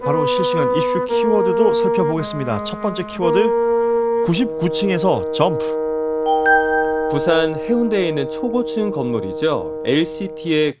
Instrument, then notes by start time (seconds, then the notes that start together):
bassoon
0.00 B3
1.08 A#3
2.16 G#3
3.19 A#3
4.31 D#3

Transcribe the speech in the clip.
바로 실시간 이슈 키워드도 살펴보겠습니다. 첫 번째 키워드 99층에서 점프. 부산 해운대에 있는 초고층 건물이죠. LCT의